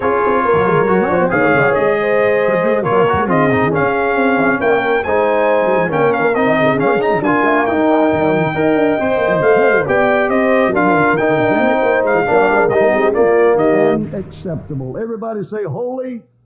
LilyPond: <<
  \new Staff \with { instrumentName = "trumpet" } { \time 4/4 \tempo 4 = 137 cis''2. f''4 | dis''2~ dis''8 cis''4 dis''8~ | dis''8 f''2 g''4 gis''8~ | gis''4. g''8 f''8 dis''4 f''8 |
ais''8 gis''4 g''2~ g''8~ | g''4. f''4 g''4 dis''8~ | dis''8 f''4 g''2 f''8~ | f''4 dis''4 d''4 dis''4 | }
  \new Staff \with { instrumentName = "horn" } { \time 4/4 gis'4 ais'4. c''8 cis''4~ | cis''8 c''2 ais'4 gis'8~ | gis'2~ gis'8 ais'4 c''8~ | c''4. ais'4. gis'4~ |
gis'8 ais'2. dis''8~ | dis''2~ dis''8 d''4 c''8~ | c''8 ais'2 c''4. | ais'4. g'8 f'4 g'4 | }
  \new Staff \with { instrumentName = "trombone" } { \time 4/4 f'2 fis'4 gis'4~ | gis'2~ gis'8 f'8 fis'8 f'8 | dis'8 cis'2. dis'8~ | dis'4. cis'4 dis'4 cis'8 |
dis'8 f'4 dis'2 ais'8~ | ais'8 c''2 g'4.~ | g'8 f'4 dis'2~ dis'8 | d'4 dis'4 ais2 | }
  \new Staff \with { instrumentName = "tuba" } { \time 4/4 cis'8 c'8 ais8 gis8 fis8 f8 dis8 cis8 | gis2~ gis8 ais4 c'8~ | c'8 cis'4 c'4 ais4 gis8~ | gis4. ais4 c'4 cis'8~ |
cis'8 d'4 dis'4 dis4 dis'8 | d'8 c'8 ais8 a4 b4 c'8~ | c'8 d'4 dis'8 d'8 c'8 ais8 gis8 | ais8 gis8 g8 gis8 ais4 dis4 | }
>>